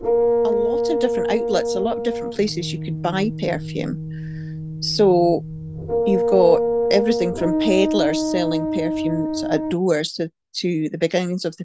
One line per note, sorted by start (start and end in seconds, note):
0.02 2.35 A#3
2.35 5.88 D#3
5.88 7.35 A#3
7.36 9.72 D#4